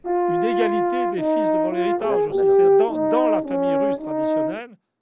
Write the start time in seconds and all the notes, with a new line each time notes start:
0.04 F4
1.17 D#4
1.71 F4
2.00 G#4
2.30 G4
2.87 D#4
3.43 C#4
3.97 D#4